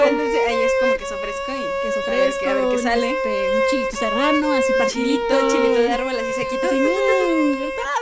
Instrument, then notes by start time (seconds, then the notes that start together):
violin
0.00 A#4
0.49 C5
0.99 C#5
2.94 C5
3.94 C#5
4.42 C5
4.94 A#4
5.89 C5